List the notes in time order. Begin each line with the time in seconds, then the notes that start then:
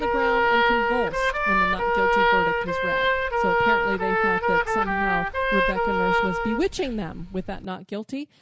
0.00 A#4
1.12 C5
1.33 D5
1.78 A#4
2.66 C5
3.30 A#4
3.98 A4
4.41 A#4
4.65 A4
4.85 G4
5.33 C5
5.75 A#4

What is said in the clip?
the ground and convulsed when the not guilty verdict was read. So apparently they thought that somehow Rebecca Nurse was bewitching them with that not guilty,